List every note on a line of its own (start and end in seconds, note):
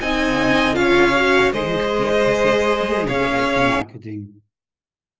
0.00 0.76 C4
0.00 0.74 D#4
0.00 0.78 D#5
0.00 0.75 G#5
0.74 1.51 C#4
0.74 1.12 F4
0.74 1.52 C#5
0.74 1.52 F5
1.15 1.53 F#4
1.51 3.05 G#3
1.51 3.82 G#4
1.51 3.06 C5
1.51 3.06 D#5
3.07 3.82 C#4
3.07 3.82 C#5
3.07 3.82 F5